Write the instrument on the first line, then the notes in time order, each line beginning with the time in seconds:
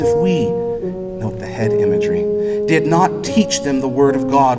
tuba
0.00 A#3
0.80 F#3
1.59 G#3
3.25 C#4
4.06 C4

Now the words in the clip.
if we, note the head imagery, did not teach them the word of God